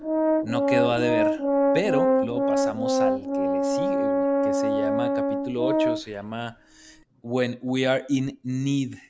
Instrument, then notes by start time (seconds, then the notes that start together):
horn
0.00 D#4
0.46 C#4
0.94 D#4
1.36 C#4
1.82 C4
2.28 C#4
2.74 C4
3.20 C#4
5.57 D#4